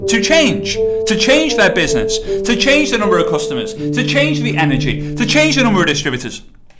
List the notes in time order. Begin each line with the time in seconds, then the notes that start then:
0.00 G3
0.73 A3
1.48 A#3
1.85 A3
2.25 G3
3.02 A3
3.76 D3